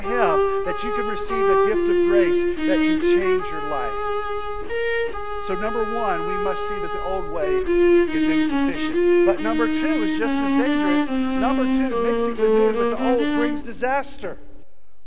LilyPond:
\new Staff \with { instrumentName = "viola" } { \time 4/4 \tempo 4 = 141 g'4. gis'4. g'4 | f'2 dis'4 f'8 fis'8 | gis'2. ais'4 | gis'1~ |
gis'4. fis'8 f'4 dis'4 | cis'8 dis'8 f'4 dis'2 | cis'4 d'4 c'2 | ais4 a4 ais8 c'8 d'4 | }